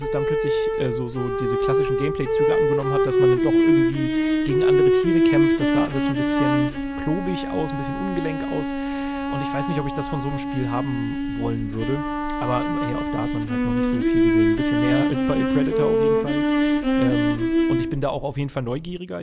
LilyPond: \new Staff \with { instrumentName = "viola" } { \time 4/4 \tempo 4 = 107 a'2 g'2 | a'4 g'8 fis'8 e'4 dis'4 | fis'4 e'4 d'8 cis'8 d'4 | cis'1~ |
cis'1~ | cis'4 d'2. | b4 e'4 d'4 c'4 | a4 d'4 c'8 d'8 e'4 | }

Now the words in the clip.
es dann plötzlich äh, so so diese klassischen Gameplay-Züge angenommen hat, dass man dann doch irgendwie gegen andere Tiere kämpft, das sah alles ein bisschen klobig aus, ein bisschen ungelenk aus und ich weiß nicht, ob ich das von so einem Spiel haben wollen würde. Aber hey, auch da hat man halt noch nicht so viel gesehen. Ein bisschen mehr als bei Predator auf jeden Fall. Ähm, und ich bin da auch auf jeden Fall neugieriger.